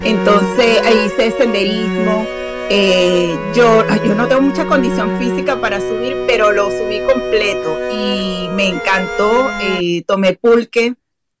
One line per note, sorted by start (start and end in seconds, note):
0.00 0.53 F#3
0.00 3.28 F#4
0.00 0.54 A#4
0.00 2.19 C#5
0.54 1.07 G#3
0.54 1.08 B4
1.07 1.62 A#3
1.07 2.71 C#5
1.65 2.19 F#3
2.19 3.27 B3
2.19 3.27 D#5
2.73 4.37 B4
3.27 4.36 E3
3.27 4.36 G#4
3.27 5.46 C#5
4.36 5.44 F#3
4.36 8.72 F#4
4.36 5.45 A#4
5.44 7.62 B2
5.44 9.80 B4
5.44 8.71 D#5
7.63 8.18 B3
8.20 9.27 A#3
8.71 9.80 G#4
8.71 9.80 F5
9.27 9.80 G#3